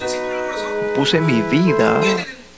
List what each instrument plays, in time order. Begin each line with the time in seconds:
0.00 tuba B3, trombone D#4, horn F#4, trumpet B4
0.54 tuba G#3, horn G#4
1.11 tuba E3, trombone E4
1.64 tuba A3, horn A4, trumpet C5